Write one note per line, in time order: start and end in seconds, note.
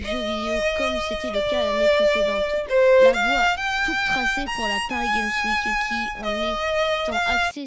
0.04 1.33 D#5
1.33 2.66 D5
2.69 3.13 C5
3.13 3.56 F5
3.56 4.45 G5
4.45 4.89 A#5
4.89 6.22 G#5
6.23 7.11 D#5
7.11 7.51 F5